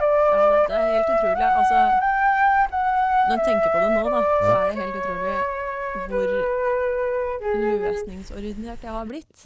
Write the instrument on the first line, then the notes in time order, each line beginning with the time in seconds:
flute
0.00 D5
0.69 E5
1.35 F#5
2.00 G5
2.70 F#5
3.36 E5
4.04 D5
4.74 C#5
6.10 B4
7.40 G#4